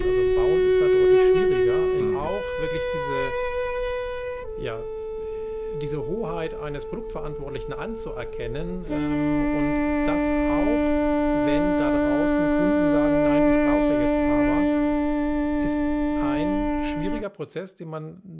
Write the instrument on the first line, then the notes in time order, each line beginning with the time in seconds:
viola
0.00 F#4
2.24 B4
4.43 A4
8.88 D4